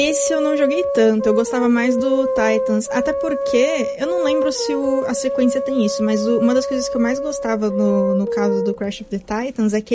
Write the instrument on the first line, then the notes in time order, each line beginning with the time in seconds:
horn
0.00 C#5
1.18 C5
1.44 A#4
1.74 C5
2.84 C#5
3.99 C5
4.55 A#4
4.81 C5
5.10 C#5
7.66 C5
8.23 A#4